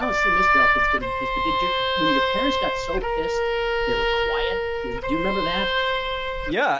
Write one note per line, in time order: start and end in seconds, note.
0.00 1.00 D5
1.00 3.00 C5
3.01 5.01 A#4
5.02 6.52 C5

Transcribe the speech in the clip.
don't see Mr. Elkins getting pissed, but did you? When your parents got so pissed, they were quiet. Do you remember that? Yeah,